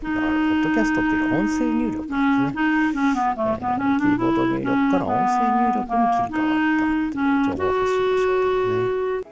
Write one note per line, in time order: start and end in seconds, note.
0.02 2.08 D#4
2.08 2.50 C#4
2.53 2.93 D#4
2.93 3.14 C#4
3.14 3.35 B3
3.35 3.56 A3
3.60 3.77 B3
3.77 3.98 C#4
3.98 4.17 D4
4.17 4.59 E4
4.61 5.03 C#4
5.04 5.86 B3
5.86 6.28 A#3
6.29 7.12 D#4
7.12 7.54 C#4
7.56 9.23 F#4